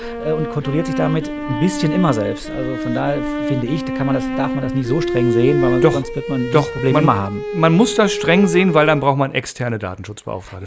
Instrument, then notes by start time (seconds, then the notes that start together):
viola
0.00 A#3
0.63 C4
1.21 D4
2.44 D#4
3.04 D4
3.64 C4
4.84 F4
6.02 A#4
7.23 G#4